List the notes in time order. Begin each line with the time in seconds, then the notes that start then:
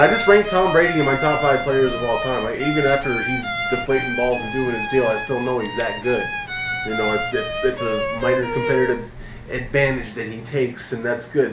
0.00 F5
0.44 D#5
0.83 F5
1.68 D#5
2.59 F5
3.02 G5
3.42 F5
3.88 G5
4.31 G#5
5.59 A#5
6.04 G#5
6.47 F#5
6.89 F5
7.32 D#5
7.76 C#5
8.20 C5
8.41 A#4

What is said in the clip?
I just ranked Tom Brady in my top five players of all time. I, even after he's deflating balls and doing his deal, I still know he's that good. You know, it's it's it's a minor competitive advantage that he takes, and that's good.